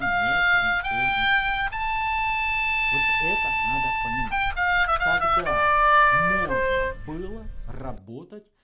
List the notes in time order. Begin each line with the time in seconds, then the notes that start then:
0.00 F5
0.83 G5
1.71 A5
4.30 G5
4.56 F5
4.87 E5
4.99 F5
5.20 E5
5.45 D5
6.48 C5